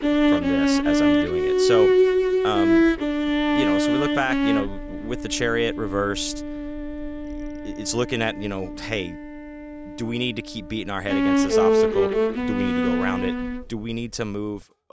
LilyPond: \new Staff \with { instrumentName = "viola" } { \time 4/4 \tempo 4 = 141 d'4 cis'4 d'4 fis'4~ | fis'2 e'4 d'4~ | d'2 cis'4 d'4~ | d'1~ |
d'1~ | d'1~ | d'2 cis'4 a4 | g8 a8 b2. | }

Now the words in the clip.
from this as i'm doing it. So um you know so we look back you know with the chariot reversed it's looking at you know hey do we need to keep beating our head against this obstacle? Do we need to go around it? Do we need to move